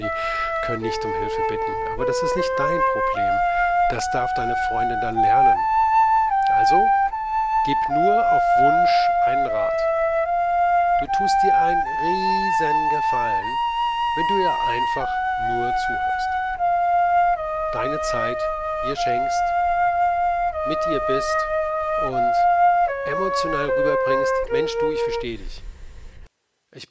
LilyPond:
\new Staff \with { instrumentName = "flute" } { \time 4/4 \tempo 4 = 76 e''4 a'4. b'8 c''4 | f''4 fis''4. g''8 a''4 | g''4 a''4 f''2 | e''4 f''4 g''4 a''4~ |
a''4 ais''2 fis''4~ | fis''4 f''4 dis''2 | f''2 dis''2 | f''4 cis''4 c''4 ais'4 | }